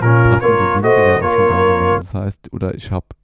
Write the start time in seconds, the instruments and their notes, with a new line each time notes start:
0.00 tuba A#2, trombone C#4, horn F4, trumpet A#4
0.40 tuba A#3, trombone F4, horn A#4, trumpet C#5
0.82 tuba A3, trombone F#4, horn C5, trumpet D#5
1.20 tuba A#3, trombone F4, horn A#4, trumpet C#5